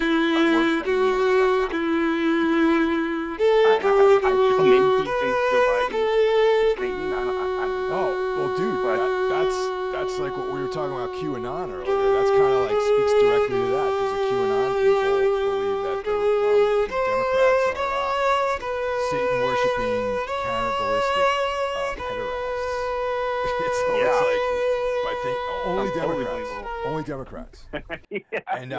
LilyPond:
\new Staff \with { instrumentName = "violin" } { \time 4/4 \tempo 4 = 71 e'4 fis'4 e'2 | a'8 g'8 fis'4 b'4 a'4 | fis'1~ | fis'2 g'4 gis'4 |
g'2. gis'4 | c''4 cis''4 b'2 | cis''2 b'2~ | b'2.~ b'8 ais'8 | }